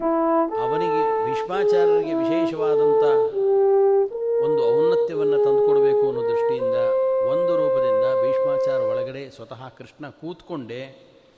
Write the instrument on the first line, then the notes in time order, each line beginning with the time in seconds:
horn
0.00 E4
0.49 A4
1.52 G#4
2.02 E4
2.56 A4
3.32 G4
4.10 A#4
5.11 G#4
6.12 A#4
6.58 C5